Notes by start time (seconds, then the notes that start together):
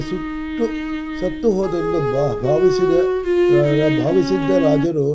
0.00 D#4
1.62 G#4
2.44 F#4
3.24 F4
3.64 D#4
4.08 C#4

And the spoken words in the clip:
ಸುಟ್ಟು ಸತ್ತು ಹೋದರೆಂದು ಭಾವಿಸಿದ ಭಾವಿಸಿದ್ದ ರಾಜರು